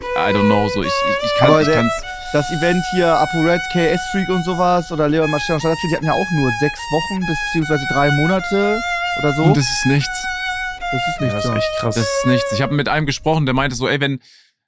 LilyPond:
\new Staff \with { instrumentName = "violin" } { \time 4/4 \tempo 4 = 150 b'2 cis''4 d''4 | e''4 fis''2.~ | fis''1~ | fis''4 gis''4 ais''4 gis''4~ |
gis''4 ais''4 gis''4 fis''4~ | fis''4 f''2. | gis''4 fis''2 f''4 | dis''2 cis''2 | }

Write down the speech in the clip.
I don't know, so ich, ich, ich kann Aber ich der- kann's. Das Event hier, ApoRed, KS Freak und sowas oder Leon Machado und Standardfield, die hatten ja auch nur sechs Wochen beziehungsweise drei Monate oder so. Und das ist nichts. das ist ja, nicht das ist echt krass. Das ist nichts. Ich habe mit einem gesprochen, der meinte so, ey, wenn,